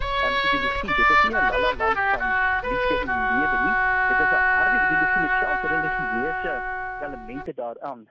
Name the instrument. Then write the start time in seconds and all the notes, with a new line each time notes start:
oboe
0.00 C#5
0.87 D5
1.31 F#4
1.51 B4
1.79 A4
1.95 G4
2.19 F#4
2.62 B4
3.06 F#4